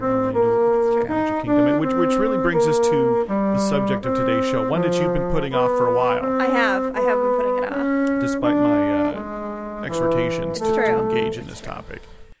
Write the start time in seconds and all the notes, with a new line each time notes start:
0.00 C4
0.33 A#3
1.08 D#4
1.45 D4
1.82 C4
2.52 A#3
3.27 G3
4.02 C4
4.73 F3
5.50 B3
6.19 C4
6.93 B3
7.69 C#4
8.41 D4
9.13 G#3
9.87 E3
10.59 A3